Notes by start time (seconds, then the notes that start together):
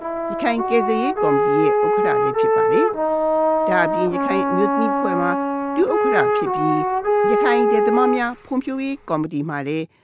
0.00 E4
0.57 F#4
1.16 G#4
2.33 A4
2.93 D#4
4.10 C#4
5.86 G#4
6.45 F#4
7.04 G#4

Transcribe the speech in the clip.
ရခိုင်ကယ်ဆယ်ရေးကော်မတီရဲ့ဥက္ကဋ္ဌလည်းဖြစ်ပါတယ်။ဒါအပြင်ရခိုင်အမျိုးသမီးဖွဲ့မှာဒုဥက္ကဋ္ဌဖြစ်ပြီးရခိုင်ဒေသမားများဖွံ့ဖြိုးရေးကော်မတီမှာလည်း